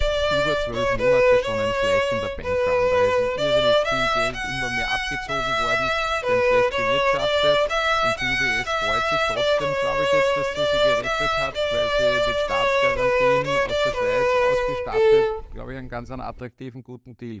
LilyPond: \new Staff \with { instrumentName = "violin" } { \time 4/4 \tempo 4 = 125 d''4. cis''8 b'4 cis''4~ | cis''4 b'2 d''4 | e''4 fis''2 e''4~ | e''4 b'4 cis''4 d''4 |
e''4 fis''4 e''4. d''8 | cis''2 d''4 e''4 | d''2 cis''4 b'4 | cis''8 d''8 b'2 a'4 | }